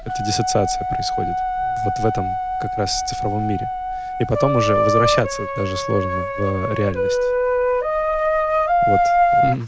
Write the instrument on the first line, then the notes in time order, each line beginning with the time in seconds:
flute
0.00 F#5
4.34 D5
5.23 C#5
6.94 B4
7.81 D#5
8.67 F5